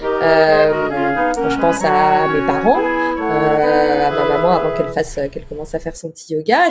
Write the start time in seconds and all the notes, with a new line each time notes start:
0.00 D#3 G4 A#4 D#5
0.45 G#3 G#4 C5
0.67 F#4 A#4
0.89 C#4 F4 G#4 F5
1.12 B3 D#4
1.34 A#3 C#4 A#4 F#5
1.56 G#3 B4 G#5
1.79 F#3 F#4 C#5 A#5
2.24 C#4 G#5
2.70 B3 E4 G#4
3.15 A3 C#5 F#5
3.60 B3 D#4 B4
4.06 E3 G#4 E5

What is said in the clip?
Euh, moi, je pense à mes parents, euh, à ma maman avant qu'elle fasse, qu'elle commence à faire son petit yoga.